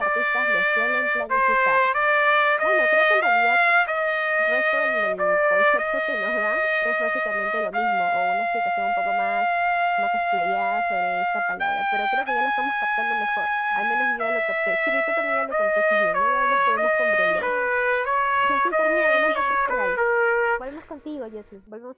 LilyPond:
\new Staff \with { instrumentName = "trumpet" } { \time 4/4 \tempo 4 = 93 d''2 c''4 d''4 | dis''4 f''4 dis''2 | d''4 dis''2. | f''1~ |
f''2 g''4 gis''4~ | gis''2 e''2 | dis''4 cis''4 dis''4 b'4 | cis''4 dis''4 cis''8 b'8 ais'4 | }